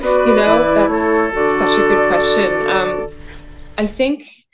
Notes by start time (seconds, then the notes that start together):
0.00 B3 F#4 B4 D5
0.45 E3 E4
0.86 A3 A4 C#5
1.32 D3 F#4 D5